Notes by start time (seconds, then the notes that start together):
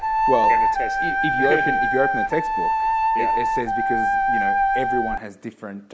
0.00 A5
0.74 G5
2.29 A5
3.65 G5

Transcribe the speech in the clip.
Well, Gonna test i- you. if you open if you open the textbook, Yeah. it, it says because you know everyone has different.